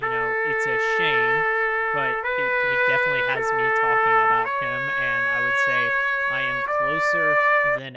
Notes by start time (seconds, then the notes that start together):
0.02 A4
2.23 B4
3.35 A4
4.44 C#5
6.67 D5